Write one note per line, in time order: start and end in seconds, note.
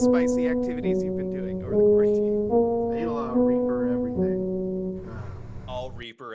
0.00 0.82 B3
0.82 1.66 F#3
1.70 2.49 G#3
2.49 3.33 A#3
3.33 4.15 B3
4.15 4.98 F#3